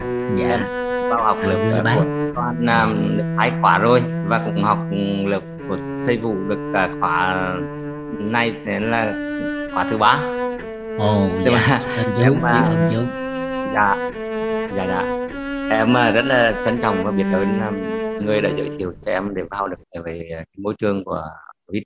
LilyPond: \new Staff \with { instrumentName = "cello" } { \time 4/4 \tempo 4 = 102 b,4 b4 a4 d4 | e1~ | e4. cis4 d4.~ | d2. d'4~ |
d'8 cis'8 b4 a2 | b4 e4 c'4. b8 | a4 b4 cis'4 d'8 cis'8 | b8 a8 g4 a4 d4 | }